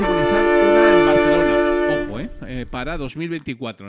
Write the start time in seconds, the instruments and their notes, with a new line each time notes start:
0.00 cello D4, viola F4, oboe A4, violin D5